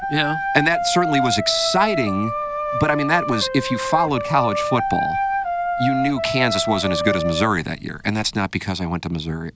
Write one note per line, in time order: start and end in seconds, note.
0.00 0.68 G5
0.71 1.37 F5
1.37 2.05 E5
2.05 3.41 D5
3.41 4.09 C5
4.12 4.77 D5
4.77 5.44 G5
5.44 6.12 F5
6.15 6.82 E5
6.82 7.50 D5